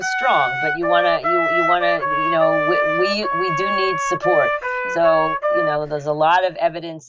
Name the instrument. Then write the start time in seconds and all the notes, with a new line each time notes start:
trumpet
0.00 F#5
0.82 D5
1.22 E5
1.79 D5
2.00 C#5
2.39 D5
3.22 C#5
4.21 D5
4.62 B4
5.02 C#5
5.41 D5